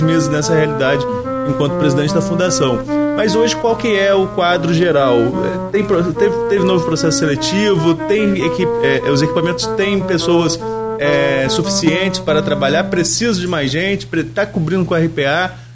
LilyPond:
\new Staff \with { instrumentName = "bassoon" } { \time 4/4 \tempo 4 = 147 c'4 a4 b4 c'4 | f4 g4 c'4 d'4 | dis'4 gis2 cis4 | cis'4 fis4 gis4 ais4 |
b4 cis'4 dis'4 e'8 dis'8 | cis'8 b8 ais4 b4. a8 | gis8 fis8 e4 a4 e4 | a8 g8 fis4 g2 | }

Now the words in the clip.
meses nessa realidade uhum. enquanto presidente da fundação. Mas hoje qual que é o quadro geral? É, tem, teve, teve novo processo seletivo, tem equipe, é, os equipamentos têm pessoas é, suficientes para trabalhar, precisa de mais gente, está cobrindo com a RPA.